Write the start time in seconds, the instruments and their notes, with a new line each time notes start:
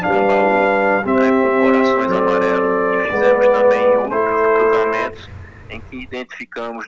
0.00 trombone D4, horn B4, trumpet F5
0.07 tuba G3
1.03 tuba C4, trombone C4, horn G4, trumpet E5
2.06 tuba F#3, horn A4, trumpet D5
3.10 tuba G#3, trombone B3, horn B4
4.10 tuba A3, trombone E4, horn A4, trumpet C5